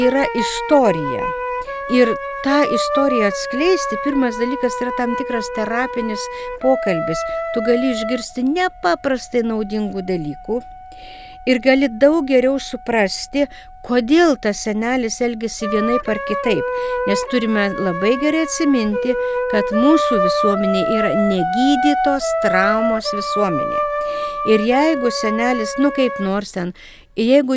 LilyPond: \new Staff \with { instrumentName = "flute" } { \time 4/4 \tempo 4 = 73 ais'4 b'4 cis''4 d''4 | cis''4 b'2. | e''2 fis''2~ | fis''1~ |
fis''2. d''8 cis''8 | b'4 cis''2 b'4 | d''4 e''4 fis''4 e''4 | d''2 cis''2 | }